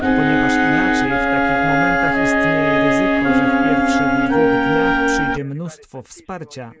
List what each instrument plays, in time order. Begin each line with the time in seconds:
0.00 tuba C4, viola D#4, oboe G#4, clarinet F#5
1.08 tuba C#4, viola C#4, clarinet F5
2.13 clarinet D#5
3.23 tuba C4, clarinet F5
4.29 tuba A#3, oboe A#4, clarinet G5